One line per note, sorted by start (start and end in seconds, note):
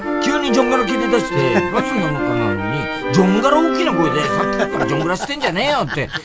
0.00 0.45 D4
0.00 0.85 F4
0.00 0.43 A4
0.00 0.44 F5
0.44 0.86 A#3
0.44 0.88 D5
0.44 1.29 G5
0.85 1.29 C4
0.85 1.27 E4
0.85 2.37 C5
1.28 1.72 F3
1.28 1.71 F4
1.28 1.72 A5
1.72 2.14 C4
1.72 2.14 D#4
1.72 2.13 G5
2.13 2.56 D4
2.13 2.59 F4
2.13 2.56 F5
2.37 3.01 A#4
2.56 2.99 D#4
2.56 3.02 D#4
2.56 3.21 G5
3.01 3.43 B3
3.01 3.45 D4
3.01 3.84 G4
3.22 3.43 F5
3.44 4.05 C4
3.44 3.87 C4
3.44 3.86 E5
3.84 4.27 F3
3.84 4.27 A4
3.84 4.69 D5
4.05 4.15 B3
4.15 4.26 A3
4.26 4.69 G3
4.26 4.69 B3
4.26 5.13 G4
4.69 5.13 C3
4.69 5.14 E4
4.69 5.12 C5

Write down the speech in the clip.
急にジョンガラ切り出して、バスの中なのに、ジョンガラ大きな声で、さっきからジョンガラしてんじゃねえよって、